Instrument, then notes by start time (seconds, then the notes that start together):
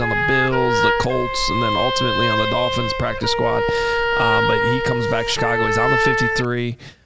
oboe
0.00 G#4
0.51 A#4
1.09 C5
3.21 A#4
5.36 A4